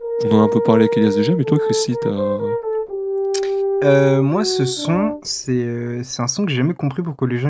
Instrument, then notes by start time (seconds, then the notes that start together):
horn
0.00 A#4
1.42 A4
1.91 A#4
2.15 C5
2.39 A#4
2.63 A4
2.89 G4
4.30 F#4
4.76 D4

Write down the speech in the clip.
on en a un peu parlé avec Elias déjà, mais toi, Chrissy, t'as. Euh, moi, ce son, c'est euh, un son que j'ai jamais compris pourquoi les gens